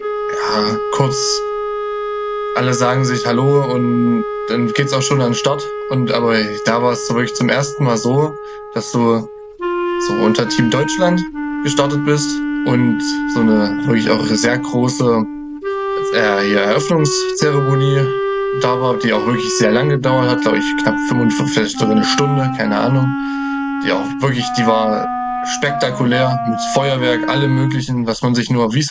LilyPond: \new Staff \with { instrumentName = "clarinet" } { \time 4/4 \tempo 4 = 69 gis'1~ | gis'1~ | gis'2. f'4 | dis'4 d'2.~ |
d'2 g'4. fis'8 | g'2 fis'4 d'4~ | d'4 c'4 cis'2 | b4. ais16 gis16 ais4 dis'4 | }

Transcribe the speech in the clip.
ja, kurz, alle sagen sich Hallo und dann geht's auch schon an den Start. Und aber da war es so wirklich zum ersten Mal so, dass du so unter Team Deutschland gestartet bist und so eine wirklich auch sehr große äh, hier Eröffnungszeremonie da war, die auch wirklich sehr lang gedauert hat, glaube ich, knapp 45, vielleicht eine Stunde, keine Ahnung. Die auch wirklich, die war spektakulär mit Feuerwerk, allem möglichen, was man sich nur, wie es